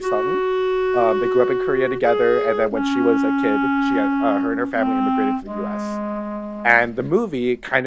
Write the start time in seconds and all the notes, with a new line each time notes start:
0.00 F#4
2.01 G#4
2.71 C#4
4.73 C4
5.42 G#3